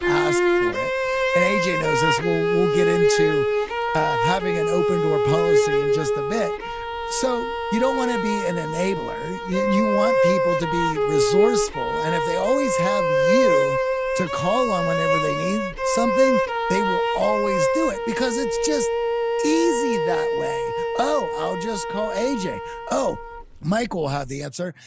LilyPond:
\new Staff \with { instrumentName = "violin" } { \time 4/4 \tempo 4 = 82 f'4 c''4. ais'8 gis'4~ | gis'4 ais'4 gis'2~ | gis'4 ais'2.~ | ais'4 c''4. ais'8 gis'4 |
ais'4 c''2~ c''8 cis''8~ | cis''4. c''4 ais'4 c''8~ | c''8 ais'2.~ ais'8~ | ais'1 | }